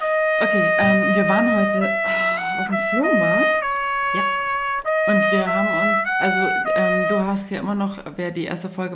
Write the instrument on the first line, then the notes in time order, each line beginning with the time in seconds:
trumpet
0.00 D#5
1.80 E5
2.37 F#5
2.71 E5
3.02 D#5
3.61 C#5
4.84 D#5
5.46 E5
6.05 F#5
6.65 D#5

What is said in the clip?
Okay, ähm, wir waren heute ah, auf dem Flohmarkt Ja, und wir haben uns, also ähm, du hast ja immer noch, wer die erste Folge